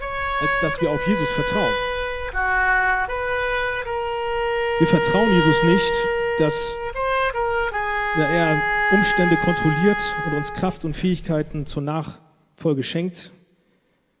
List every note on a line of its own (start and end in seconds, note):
0.00 0.77 C#5
0.78 2.31 B4
2.33 3.08 F#4
3.08 3.85 B4
3.85 6.93 A#4
6.94 7.33 C5
7.34 7.71 A#4
7.71 10.79 G#4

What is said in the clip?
als dass wir auf Jesus vertrauen. Wir vertrauen Jesus nicht, dass er Umstände kontrolliert und uns Kraft und Fähigkeiten zur Nachfolge schenkt.